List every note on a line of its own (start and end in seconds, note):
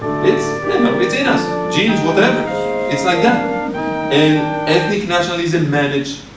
0.00 0.60 D3
0.00 0.62 A3
0.00 0.61 F#4
0.00 1.86 D5
0.60 1.23 G3
0.60 1.22 G4
0.60 1.23 A#4
1.22 1.87 F3
1.22 1.84 D4
1.22 1.86 A4
1.86 2.49 D#3
1.86 3.10 D#4
1.86 2.47 G4
1.86 2.46 G5
2.46 3.11 G#3
2.46 3.09 C5
2.46 3.71 F5
3.10 3.73 A#3
3.10 3.73 D4
3.10 4.99 A#4
3.73 4.99 D#3
3.73 4.33 D#4
3.73 4.98 G5
4.33 4.95 D4